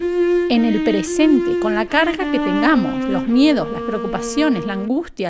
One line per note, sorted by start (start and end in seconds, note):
0.00 0.53 F4
0.55 1.05 D#4
1.05 1.87 F4
1.90 2.17 D#4
2.18 2.71 D4
2.71 3.26 C4
3.29 4.88 A#3